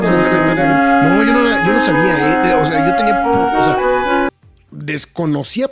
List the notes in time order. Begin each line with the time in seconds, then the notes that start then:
0.00 C4 D#4 G#4 D#5
0.56 C#4 F5
1.11 G#5
1.62 C4 D#4
1.90 B3
2.16 C4 F#5
2.70 C#4 F5
3.23 A#3 A#4 F#5
3.51 D#4 F#4
3.76 B3 B4 G#5
4.04 C#4 F4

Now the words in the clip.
muy, conocías la historia, muy- no? No, yo no, yo no sabía, eh. De- o sea, yo tenía por, o sea, desconocía